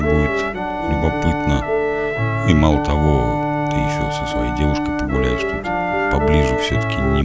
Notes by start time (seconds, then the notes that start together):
0.00 A3 C#4 A4 E5
0.27 G3
0.53 F#3 D4 F#5
0.79 E3
1.10 D3
1.61 A3 E5
2.16 A2 C#4
2.69 D3 D4 F#5
4.30 D4
5.08 A3 C#4 E5
5.37 G3
5.63 F3 D4 F5
5.91 G3
6.18 A3 E5
6.70 A2 C#4
6.99 G4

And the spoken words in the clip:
будет любопытно. И мало того, ты еще со своей девушкой погуляешь тут поближе все-таки, не